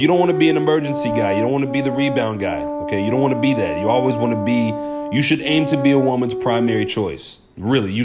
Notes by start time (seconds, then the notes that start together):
0.00 F#4
0.76 D4
1.54 C#4
2.31 D4
5.37 C#4
6.16 F#4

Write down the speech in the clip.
you don't want to be an emergency guy. You don't want to be the rebound guy. Okay. You don't want to be that. You always want to be, you should aim to be a woman's primary choice. Really, you